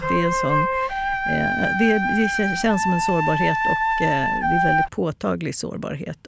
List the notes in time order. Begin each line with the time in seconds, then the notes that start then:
0.01 C5
0.88 G5
2.67 A5
4.42 G5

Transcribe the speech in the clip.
Det, är en sån, eh, det, det känns som en sårbarhet och eh, det är väldigt påtaglig sårbarhet.